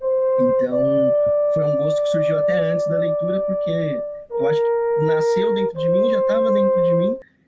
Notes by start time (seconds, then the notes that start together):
0.00 C5
0.70 D5
4.30 A#4
5.75 C5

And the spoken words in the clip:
Então, foi um gosto que surgiu até antes da leitura, porque eu acho que nasceu dentro de mim, já estava dentro de mim.